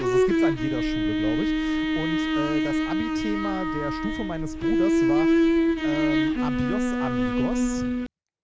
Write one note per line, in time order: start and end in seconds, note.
0.00 0.29 F#4
0.29 0.56 E4
0.56 4.60 D#4
4.62 5.76 E4
5.76 6.34 D#4
6.35 8.06 B3